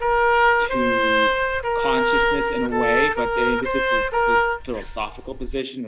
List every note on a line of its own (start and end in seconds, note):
0.00 0.69 A#4
0.69 1.63 C5
1.63 2.68 A#4
2.71 3.15 A4
3.15 3.62 A#4
3.64 4.11 C5
4.12 4.59 A#4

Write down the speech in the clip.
to consciousness in a way, but this is a, philosophical position.